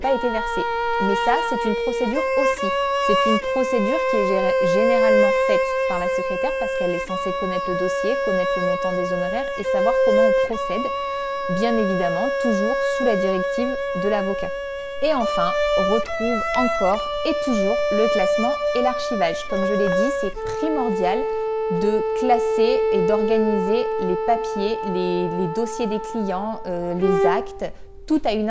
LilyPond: \new Staff \with { instrumentName = "violin" } { \time 4/4 \tempo 4 = 70 ais'2~ ais'8 c''8 cis''4 | c''1~ | c''16 cis''2. c''8.~ | c''16 cis''2.~ cis''8.~ |
cis''4.~ cis''16 d''4 e''4 d''16~ | d''2~ d''8. cis''4 a'16~ | a'1~ | a'2.~ a'8 g'8 | }